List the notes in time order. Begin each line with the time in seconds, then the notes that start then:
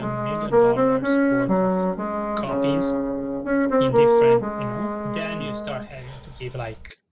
0.00 G#3
0.51 A#3
0.75 C4
1.01 C#4
1.48 F#3
1.96 G#3
2.46 C#3
3.44 C#4
3.69 C4
3.91 A#3
4.40 G#3